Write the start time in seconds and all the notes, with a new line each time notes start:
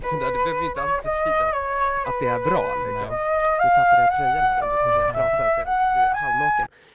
0.02 B4
0.75 C#5
1.04 D#5
1.52 C#5
2.04 B4
3.07 D#5
3.58 F5
4.09 F#5
4.61 D5
5.13 E5
5.65 F#5
6.13 G#5